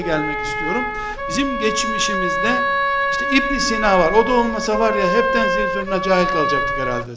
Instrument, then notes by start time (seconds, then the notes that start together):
oboe
0.00 G#4
1.17 C#5
4.71 C5
5.85 C#5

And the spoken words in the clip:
gelmek istiyorum. Bizim geçmişimizde işte İbn Sina var. O da olmasa var ya hepten zil zurna cahil kalacaktık herhalde.